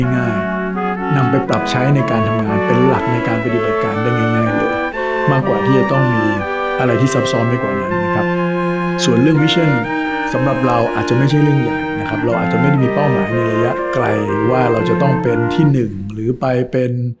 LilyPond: <<
  \new Staff \with { instrumentName = "trumpet" } { \time 4/4 \tempo 4 = 122 fis'4. gis'8 a'4 b'4 | cis''4 d''4 e''2 | fis''4 g''4 a''4 ais''4 | a''4 g''4 e''2 |
a''4 gis''2 f''4 | g''4 gis''2 g''4~ | g''4 f''4 dis''2 | d''4 c''2 ais'4 | }
  \new Staff \with { instrumentName = "flute" } { \time 4/4 cis'2 fis'4 e'4~ | e'4 a'4. b'8 cis''4 | d''2 c''4 d''4~ | d''2 c''2~ |
c''2. ais'4~ | ais'4 c''4 ais'2~ | ais'4 a'4 ais'4 c''4~ | c''8 ais'4. a'4 f'4 | }
  \new Staff \with { instrumentName = "clarinet" } { \time 4/4 a4. b8 cis'4 b4 | a4 fis'4 e'4 a'4~ | a'4 d'8 e'8 fis'4 g'4 | f'4 g'2. |
f'1 | dis'2 f'4 dis'4~ | dis'8 d'8 c'4 g'4 f'4~ | f'8 g'16 gis'16 g'4 f'8 dis'8 d'4 | }
  \new Staff \with { instrumentName = "cello" } { \time 4/4 fis2. gis4 | a4 fis4 cis'4 a4 | d'4 b4 a4 g4 | d'8 c'8 b4 c'4 c4 |
f2. d'4 | dis'8 d'8 c'4 d'4 dis'4 | dis4 f4 g4 a4 | ais4 dis4 f4 ais,4 | }
>>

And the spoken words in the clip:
ง่ายๆนำไปปรับใช้ในการทำงานเป็นหลักในการปฏิบัติการได้ง่าย ๆ เลยมากกว่าที่จะต้องมีอะไรที่ซับซ้อนไปกว่านั้นนะครับส่วนเรื่องวิชั่นสำหรับเราอาจจะไม่ใช่เรื่องใหญ่นะครับ เราอาจจะไม่ได้มีเป้าหมายในระยะไกลว่าเราจะต้องเป็นที่หนึ่งหรือไปเป็น